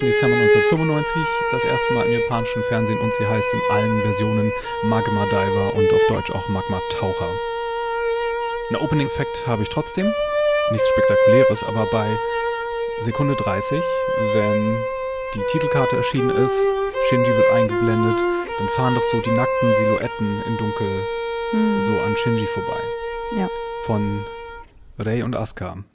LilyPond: \new Staff \with { instrumentName = "violin" } { \time 4/4 \tempo 4 = 78 gis'4 ais'2 b'4~ | b'2 ais'4. a'8 | ais'1~ | ais'4 d''4 c''4 ais'4~ |
ais'4 c''2. | b'4 g'4 c''4 f'4 | ais'4 c''4 ais'2~ | ais'1 | }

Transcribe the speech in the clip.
Dezember 1995 das erste Mal im japanischen Fernsehen und sie heißt in allen Versionen Magma Diver und auf Deutsch auch Magma Taucher. Ein Opening-Effekt habe ich trotzdem. Nichts Spektakuläres, aber bei Sekunde 30, wenn die Titelkarte erschienen ist, Shinji wird eingeblendet, dann fahren doch so die nackten Silhouetten in Dunkel hm. so an Shinji vorbei. Ja. Von Rei und Asuka.